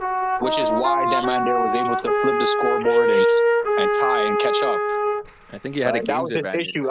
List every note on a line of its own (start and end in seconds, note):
0.00 0.40 F#4
0.43 0.83 D#4
0.83 1.23 F4
1.23 2.03 F#4
2.06 2.83 G#4
2.83 3.63 A#4
3.64 5.24 G#4